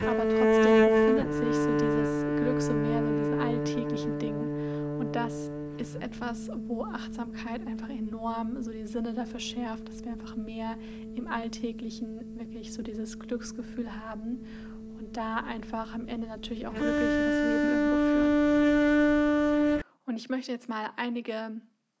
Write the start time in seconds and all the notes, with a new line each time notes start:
0.01 A3
1.21 D3
5.99 A3
16.79 D4